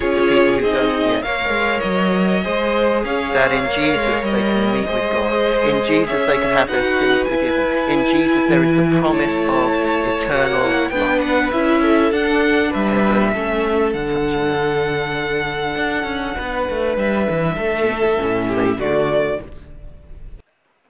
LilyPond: <<
  \new Staff \with { instrumentName = "violin" } { \time 4/4 \tempo 4 = 99 cis''4 dis''4 f''4 dis''4~ | dis''4 f''2 dis''4~ | dis''2 e''4 fis''4 | gis''2. a''4~ |
a''4 fis''4 g''8 fis''8 e''4 | fis''4 e''2 fis''4~ | fis''1 | e''2. d''4 | }
  \new Staff \with { instrumentName = "violin" } { \time 4/4 gis'2 cis''2 | c''4 cis''2. | c''2 cis''4 b'4~ | b'2. cis''4~ |
cis''2 b'4. a'8~ | a'4 b'4 a'2~ | a'2. b'4~ | b'4 a'4. g'8 fis'4 | }
  \new Staff \with { instrumentName = "viola" } { \time 4/4 f'4 dis'4 ais'2 | gis'2 ais'2 | gis'2. fis'4 | e'1~ |
e'4 fis'8 e'8 d'4 e'4 | d'2 cis'4 d'4~ | d'1~ | d'2 cis'4 a4 | }
  \new Staff \with { instrumentName = "cello" } { \time 4/4 cis'4 c'4 ais8 gis8 fis4 | gis4 cis'8 c'8 ais8 gis8 g4 | gis2 cis'4 dis'4 | e'2 e4 a4~ |
a4 ais4 b4 cis'4 | d'4 g4 a4 d4~ | d2 d'8 cis'8 b8 a8 | g8 e8 a4 a,4 d4 | }
>>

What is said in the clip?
to people who don't yet know him. That in Jesus they can meet with God. In Jesus they can have their sins forgiven. In Jesus there is the promise of eternal life. Heaven touching earth. Jesus is the Savior of the world.